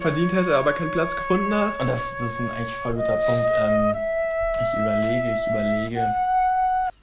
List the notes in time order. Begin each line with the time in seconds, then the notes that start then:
0.00 C#5
2.95 D#5
3.93 E5
5.92 F#5